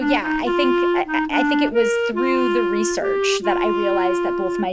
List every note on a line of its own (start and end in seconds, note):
0.00 0.20 D4
0.20 0.42 D#4
0.44 1.05 F4
1.05 1.26 D#4
1.29 1.71 D4
1.71 2.13 A#4
2.13 2.99 F4
3.00 3.41 G4
3.41 4.69 F4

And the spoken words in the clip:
yeah i think i think it was through the research that i realized that both my